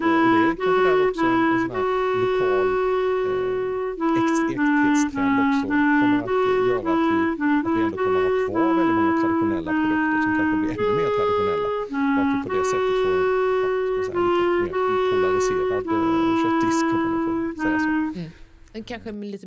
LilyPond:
\new Staff \with { instrumentName = "clarinet" } { \time 4/4 \tempo 4 = 106 e'4 fis'4 e'4 fis'4~ | fis'2. e'4 | d'4 cis'4 d'4 fis'4 | e'4 d'8 e'8 fis'4 e'4~ |
e'4 dis'2 gis'4~ | gis'4 cis'4 fis'2~ | fis'4 f'4 fis'2 | e'2. dis'4 | }